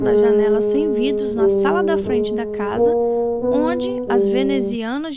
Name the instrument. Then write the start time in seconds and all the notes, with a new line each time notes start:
tuba
0.00 G#3
1.36 G3
2.05 G#3
2.76 A#3
3.41 B3
4.07 G3